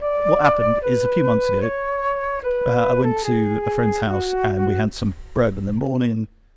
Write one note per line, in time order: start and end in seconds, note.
0.00 0.81 D5
0.81 1.61 B4
1.61 2.42 C#5
2.43 3.03 B4
3.03 3.23 A4
3.23 4.04 G#4
4.06 4.87 F#4